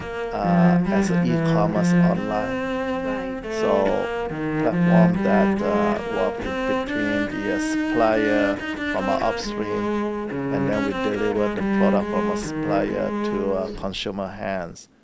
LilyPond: \new Staff \with { instrumentName = "cello" } { \time 4/4 \tempo 4 = 140 ais4 f4 g8 f8 e4 | f4 c'2. | a4 ais4 dis4 f4 | g4 gis4 ais4 c'4 |
d'4 dis'2 d'4 | dis'8 d'8 c'8 ais8 gis2 | cis4 cis'8 c'8 ais8 gis8 g4 | gis4 dis4 gis2 | }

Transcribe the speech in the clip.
uh, as an e-commerce online. Right. So platform that uh, work in between the uh, supplier from our upstream, and then we deliver the product from a supplier to uh, consumer hands,